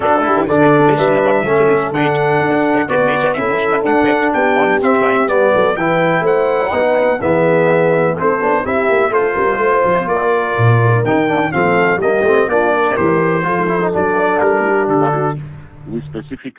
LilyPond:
<<
  \new Staff \with { instrumentName = "trumpet" } { \time 4/4 \tempo 4 = 125 a'4 d''4 e''2 | fis''2 d''4 e''4 | fis''4 g''4 e''4 d''4 | g''4 fis''2 e''4~ |
e''4 c''4 e''4 c''4~ | c''4 d''2 g''4 | f''4 dis''4 d''4 c''4~ | c''4 d''4 ais'4 a'4 | }
  \new Staff \with { instrumentName = "horn" } { \time 4/4 fis'8 g'8 a'4 b'4 a'4~ | a'2 b'4 a'4~ | a'4 g'2~ g'8 a'8 | b'4 c''4 b'4 gis'4~ |
gis'4 a'4 g'4 a'8 ais'8 | c''4 ais'2. | a'4 g'4 f'8 ais'4. | a'2~ a'8 g'4 fis'8 | }
  \new Staff \with { instrumentName = "trombone" } { \time 4/4 d'8 e'8 d'2 cis'4 | d'2 fis'4 e'4 | d'2 c'4 b4 | e'2 dis'4 b4~ |
b4 c'8 d'8 e'4 f'4~ | f'2. dis'8 d'8 | c'4 ais8 c'8 d'4 g'4 | f'8 e'16 dis'16 d'2. | }
  \new Staff \with { instrumentName = "tuba" } { \time 4/4 d'4 d4 g4 a4 | d4 d'4 b4 cis'4 | d'4 b4 c'4 g8 fis8 | e4 a4 b4 e4~ |
e4 a8 b8 c'8 ais8 a8 g8 | a8 f8 ais4 ais,4 dis4 | f4 g8 a8 ais4 e4 | f4 fis4 g4 d4 | }
>>